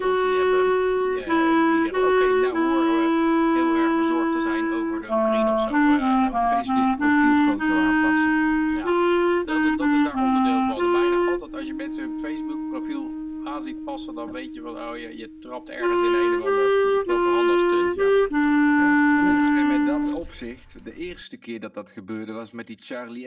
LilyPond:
\new Staff \with { instrumentName = "clarinet" } { \time 4/4 \tempo 4 = 95 fis'2 e'4 fis'4 | e'1 | a4 d'8 c'8 ais8 c'8 d'4 | dis'2 f'4 dis'8 d'8 |
c'4 f'4 dis'2~ | dis'1~ | dis'4 f'4 g'4 f'4~ | f'8 g'8 d'2. | }